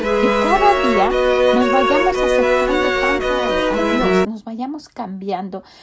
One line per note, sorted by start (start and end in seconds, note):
0.00 0.55 G#3
0.00 0.56 G#4
0.00 0.53 B4
0.00 1.09 E5
0.55 1.10 A#3
0.55 3.74 F#4
0.55 1.09 C#5
1.10 1.61 B3
1.10 1.60 B4
1.10 1.60 D#5
1.60 2.14 A#3
1.60 2.13 C#5
2.13 2.93 B3
2.13 2.66 B4
2.13 2.41 D#5
2.41 2.68 E5
2.67 3.20 C#5
2.67 3.20 F#5
2.93 3.19 A#3
3.20 3.49 B3
3.20 4.00 B4
3.20 3.73 D#5
3.49 3.73 D#4
3.73 3.99 G#3
3.73 3.99 E4
3.73 4.25 E5
3.99 4.25 F#3
3.99 4.25 F#4
3.99 4.25 A#4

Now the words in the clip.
que cada día nos vayamos acercando tanto a, a Dios, nos vayamos cambiando,